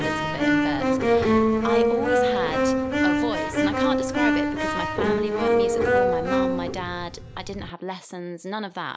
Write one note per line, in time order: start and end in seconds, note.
0.00 0.38 D#4
0.38 0.79 D4
0.79 1.00 C4
1.01 1.22 A#3
1.24 1.62 A3
1.62 2.03 A#3
2.03 2.45 B3
2.51 2.91 C4
2.91 3.32 D4
3.32 3.53 D#4
3.54 3.72 D4
3.72 4.14 C4
4.14 4.56 D4
4.56 4.98 D#4
5.02 5.38 G#3
5.38 5.80 A#3
5.84 6.25 B3
6.25 6.67 C4